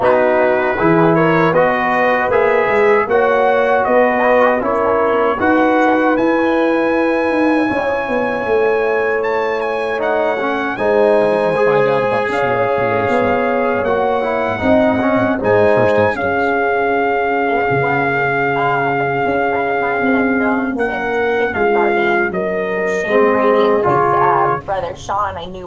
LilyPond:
<<
  \new Staff \with { instrumentName = "trumpet" } { \time 4/4 \tempo 4 = 78 b'4. cis''8 dis''4 e''4 | fis''4 dis''4 cis''4 fis''4 | gis''1 | a''8 gis''8 fis''4 gis''2 |
f''2 fis''2 | gis''4 f''2.~ | f''2. fis''4 | f''4 dis''2 cis''4 | }
  \new Staff \with { instrumentName = "horn" } { \time 4/4 fis'4 gis'8 ais'8 b'2 | cis''4 b'4 ais'4 b'4~ | b'2 cis''2~ | cis''2 c''2 |
cis''2. dis''4 | c''4 gis'2.~ | gis'2. ais'4 | f'4 ais'4 gis'2 | }
  \new Staff \with { instrumentName = "trombone" } { \time 4/4 dis'4 e'4 fis'4 gis'4 | fis'2 e'4 fis'4 | e'1~ | e'4 dis'8 cis'8 dis'4 gis'4~ |
gis'2 fis'8 e'8 dis'8 cis'8 | dis'4 cis'2.~ | cis'1~ | cis'2 c'4 f'4 | }
  \new Staff \with { instrumentName = "tuba" } { \time 4/4 b4 e4 b4 ais8 gis8 | ais4 b4 cis'4 dis'4 | e'4. dis'8 cis'8 b8 a4~ | a2 gis2 |
cis'4 b4 ais4 c'4 | gis4 cis'2 cis4~ | cis4 cis'4 c'4 ais4 | gis4 fis4 gis4 cis4 | }
>>